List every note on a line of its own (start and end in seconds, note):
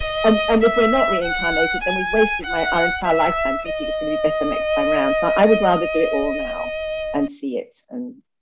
0.00 0.59 D#5
0.60 1.21 E5
1.21 1.80 F#5
1.80 2.41 G#5
2.43 3.03 F#5
3.04 3.64 E5
3.64 7.28 D#5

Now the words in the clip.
and, and if we're not reincarnated, then we've wasted my our entire lifetime thinking it's going to be better next time round. So I would rather do it all now and see it and